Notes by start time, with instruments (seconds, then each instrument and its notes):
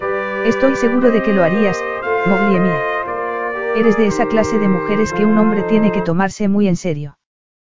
0.00 tuba G3, trombone G4, horn B4, trumpet D5
1.00 tuba C4, horn C5, trumpet D#5
1.51 tuba A#3
2.02 tuba A3, trombone F4, trumpet F5
2.53 trumpet D#5
3.06 tuba A#3, trumpet D5
3.54 trombone G4, horn A#4
3.82 trombone G#4
4.05 tuba D#3, trombone G4, trumpet C5
5.09 tuba F3, trombone F4, horn A4
5.56 trombone D#4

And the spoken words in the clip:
Estoy seguro de que lo harías, Moglie mía. Eres de esa clase de mujeres que un hombre tiene que tomarse muy en serio.